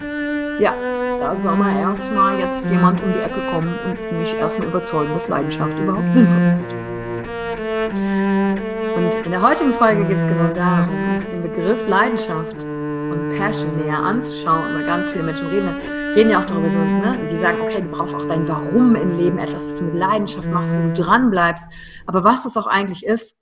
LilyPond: \new Staff \with { instrumentName = "cello" } { \time 4/4 \tempo 4 = 91 d'4 b4 g4 c'4 | f8 a8 c'8 ais8 a4 ais4 | dis4 f4 ais,4 ais8 a8 | g4 a4 ais4 e4 |
f8 g8 a2 d4~ | d2 d'4 cis'4 | d'4 g4 a4 d4~ | d2. e4 | }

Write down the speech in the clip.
ja, da soll mal erstmal jetzt jemand um die Ecke kommen und mich erstmal überzeugen, dass Leidenschaft überhaupt sinnvoll ist. Und in der heutigen Folge geht es genau darum, uns den Begriff Leidenschaft und Passion näher anzuschauen, weil ganz viele Menschen reden, reden ja auch darüber so, ne, die sagen, okay, du brauchst auch dein Warum im Leben, etwas, was du mit Leidenschaft machst, wo du dran bleibst, aber was das auch eigentlich ist.